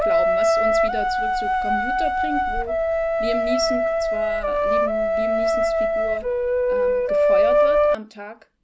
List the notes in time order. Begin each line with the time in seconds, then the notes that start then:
0.00 E5
0.87 F#5
2.66 E5
4.42 D5
4.86 E5
6.22 B4
7.07 D5